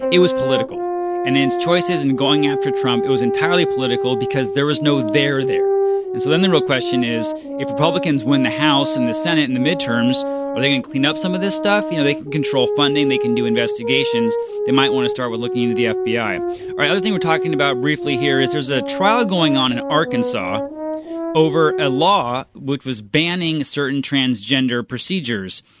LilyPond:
\new Staff \with { instrumentName = "horn" } { \time 4/4 \tempo 4 = 87 c'4 f'2 g'4~ | g'2~ g'8. dis'4 g'16~ | g'8. fis'4 f'8 dis'8 cis'4 dis'16~ | dis'4.~ dis'16 cis'2 dis'16~ |
dis'4.~ dis'16 gis'2~ gis'16 | ais'4 gis'4 fis'4. f'8 | fis'2 f'4 cis'4 | dis'8 cis'8 b8 cis'8 dis'8 e'8 fis'4 | }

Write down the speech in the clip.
It was political. And in its choices in going after Trump, it was entirely political because there was no there there. And so then the real question is if Republicans win the House and the Senate in the midterms, are they going to clean up some of this stuff? You know, they can control funding, they can do investigations. They might want to start with looking into the FBI. All right, other thing we're talking about briefly here is there's a trial going on in Arkansas over a law which was banning certain transgender procedures